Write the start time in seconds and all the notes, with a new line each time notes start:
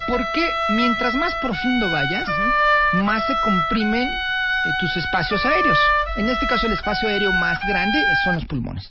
0.00 E5
1.52 F#5
2.27 D5
3.05 E5
3.79 F#5
5.30 D5
6.05 E5
6.83 F#5
7.60 G5